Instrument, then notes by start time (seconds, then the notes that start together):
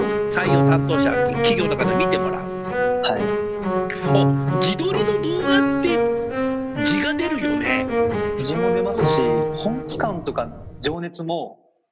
double bass
0.00 G#3
0.46 C#3
0.91 C#4
1.11 B3
1.34 A#3
1.57 G#3
1.82 F#3
2.70 B3
3.18 G#3
3.63 F#3
4.05 C#3
4.48 F#3
4.96 G#3
5.41 C#4
5.86 A#3
6.30 C4
6.75 D4
7.19 D#4
7.41 D4
7.65 C4
7.88 A#3
8.12 G#3
8.53 A#3
9.01 D#3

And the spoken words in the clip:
採用担当者、ぎ企業の方に見てもらう。はい。お、自撮りの動画って字が出るよね。字も出ますし、本気感とか情熱も、